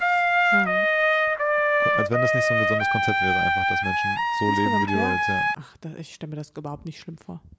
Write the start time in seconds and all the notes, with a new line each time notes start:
0.00 F5
0.66 D#5
1.38 D5
2.12 D#5
2.79 G5
3.83 G#5
4.16 A#5
4.87 G#5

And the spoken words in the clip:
Ja, Als wenn das nicht so ein gesundes Konzept wäre, einfach, dass Menschen so leben wie die Insgesamt, Royals, ja. Ach, ich stelle mir das überhaupt nicht schlimm vor.